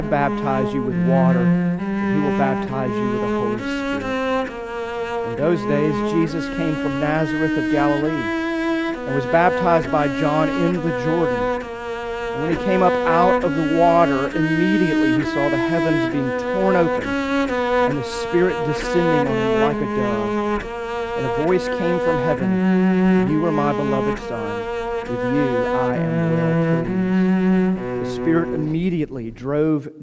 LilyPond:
\new Staff \with { instrumentName = "cello" } { \time 4/4 \tempo 4 = 67 gis4 f4 g4 gis4 | cis'8 c'8 ais4 gis4 cis'4 | dis'4 e'4 b4 cis'4 | b4 ais4 b4 cis'4 |
dis'4 e'4 b4 cis'8 b8 | ais4 b8 a8 gis4 ais4 | b4 fis4 gis4 ais4 | b4 e4 fis4 b,4 | }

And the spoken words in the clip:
baptize you with water, but he will baptize you with the Holy Spirit. In those days, Jesus came from Nazareth of Galilee and was baptized by John in the Jordan. And when he came up out of the water, immediately he saw the heavens being torn open and the Spirit descending on him like a dove. And a voice came from heaven You are my beloved Son with you I am well pleased. The Spirit immediately drove